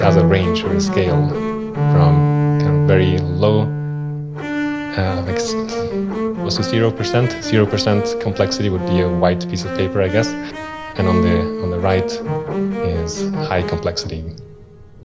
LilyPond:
\new Staff \with { instrumentName = "double bass" } { \time 4/4 \tempo 4 = 137 e4 a8 g8 fis8 d8 a4 | d1~ | d2 d'4. c'8 | ais8 a8 ais8 g8 a8 f8 c'4 |
f'8 e'8 d'8 c'8 ais4 c'4 | f2 c'4 d'4 | dis'4 a2 ais4 | dis8 g8 ais8 gis8 g8 dis8 gis4 | }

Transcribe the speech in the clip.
as a range or a scale from kind of very low, uh, like close to zero percent. Zero percent complexity would be a white piece of paper, I guess. And on the on the right is high complexity.